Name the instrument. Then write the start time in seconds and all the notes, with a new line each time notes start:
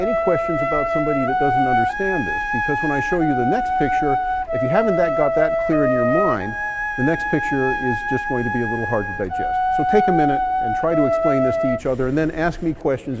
flute
0.00 E5
1.27 F#5
1.89 G#5
3.18 F#5
4.46 E5
5.71 D#5
6.39 G#5
9.28 F#5
10.85 E5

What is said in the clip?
any questions about somebody that doesn't understand this, because when I show you the next picture, if you haven't that got that clear in your mind, the next picture is just going to be a little hard to digest. So take a minute and try to explain this to each other, and then ask me questions